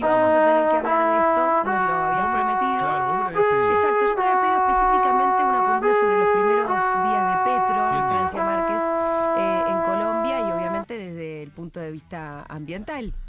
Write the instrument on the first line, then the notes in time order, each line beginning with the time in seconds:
trombone
0.02 D#4
0.83 E4
1.65 F#4
3.34 G#4
4.17 F#4
5.82 G#4
6.67 F#4
8.36 E4